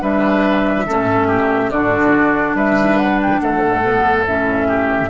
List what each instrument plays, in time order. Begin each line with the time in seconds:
0.00 bassoon G3, clarinet D4, oboe B4, flute E5
0.86 bassoon A3, clarinet C#4, oboe A4
1.27 oboe G4
1.70 bassoon D3, clarinet D4, oboe F#4, flute D5
2.54 bassoon G3, oboe B4, flute E5
2.97 flute F#5
3.22 flute G5
3.39 bassoon A3, oboe A4, flute F#5
3.82 clarinet B3
4.26 bassoon A2, clarinet C#4, flute E5
4.67 oboe G4